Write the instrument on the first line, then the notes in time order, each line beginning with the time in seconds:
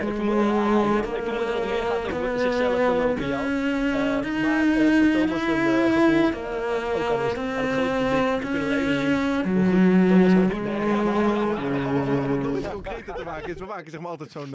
cello
0.00 G#3
1.03 A#3
2.11 B3
3.19 C#4
4.23 D#4
5.28 E4
6.33 A#3
7.35 C4
8.42 C#4
9.44 F#3
10.52 G#3
11.57 C#3